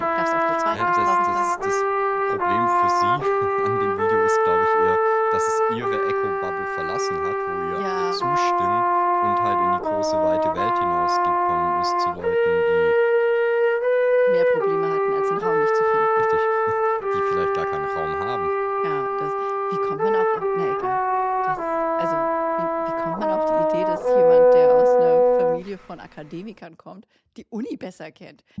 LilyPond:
\new Staff \with { instrumentName = "trombone" } { \time 4/4 \tempo 4 = 75 e'4 f'4 g'4 f'4 | g'4 a'2~ a'16 g'8.~ | g'2~ g'16 f'4.~ f'16~ | f'16 dis'4 f'2 ais'8.~ |
ais'4~ ais'16 b'4 g'4 a'8.~ | a'4~ a'16 g'2~ g'8.~ | g'4 a'8 g'8 fis'4 e'4~ | e'4 dis'4 b2 | }